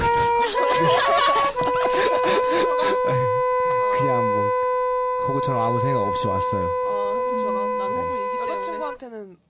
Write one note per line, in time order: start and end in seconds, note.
0.00 0.48 A#4
0.53 1.01 B4
1.01 1.52 C#5
1.54 8.97 B4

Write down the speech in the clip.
있어서. 그냥 뭐, 호구처럼 아무 생각 없이 왔어요. 아, 호구처럼. 난 네. 호구이기 때문에. 여자친구한테는